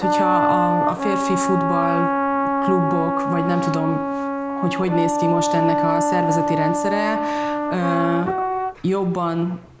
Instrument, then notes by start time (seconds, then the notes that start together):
trombone
0.00 D4
0.96 C#4
4.87 D4
7.79 C#4
8.25 F#4